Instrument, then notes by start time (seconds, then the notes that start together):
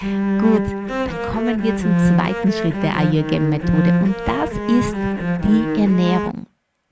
cello
0.01 G3
0.88 C4
1.09 A#3
1.36 A3
1.59 G3
1.81 F3
2.25 A#3
2.47 A3
2.73 G3
2.93 F3
3.14 D#3
3.62 F3
4.06 A#3
4.51 G#3
4.93 G3
5.20 F3
5.39 D#3
5.88 G#3